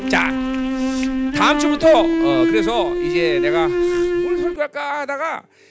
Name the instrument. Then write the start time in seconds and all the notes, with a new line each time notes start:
viola
0.00 C4
1.32 D4
1.81 E4
2.73 F4